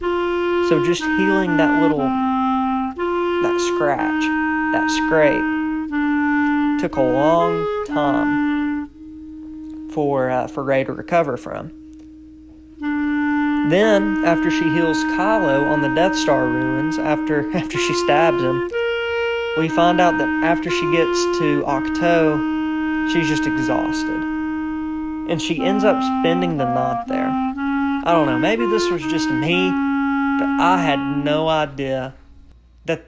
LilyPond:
\new Staff \with { instrumentName = "clarinet" } { \time 4/4 \tempo 4 = 61 f'4 dis'8 d'8 c'4 f'4 | dis'2 d'4 dis'8 gis'8 | d'4 dis'2.~ | dis'4 d'4 dis'2~ |
dis'2 f'4 ais'4 | dis'4 f'4 dis'2~ | dis'2 c'4 ais8 c'8 | cis'8 dis'8 f'8 dis'8 cis'2 | }